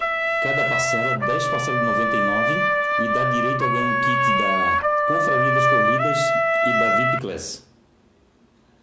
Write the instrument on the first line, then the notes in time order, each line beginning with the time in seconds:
trumpet
0.00 E5
1.20 D5
3.59 C#5
4.82 D5
5.98 E5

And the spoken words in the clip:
cada parcela, 10 parcelas de 99 e dá direito a ganhar um kit da Confraria das Corridas e da VIP Class.